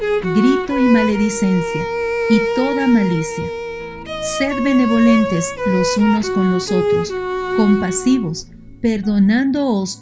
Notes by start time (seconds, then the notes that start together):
0.00 G#4
0.23 F#4
0.69 B4
1.11 A#4
4.06 D#5
4.49 C#5
5.56 B4
5.98 A#4
6.22 F#4
6.67 G#4
7.09 F#4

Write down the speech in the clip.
grito y maledicencia, y toda malicia. Sed benevolentes los unos con los otros, compasivos, perdonándoos